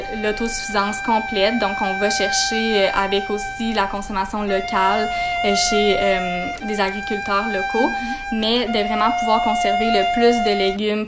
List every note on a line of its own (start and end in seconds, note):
0.00 4.46 G5
4.46 6.57 F5
6.59 8.66 G5
8.66 10.77 F5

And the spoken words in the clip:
l'autosuffisance complète, donc on va chercher euh, avec aussi la consommation locale chez des agriculteurs locaux, mm-hmm. mais de vraiment pouvoir conserver le plus de légumes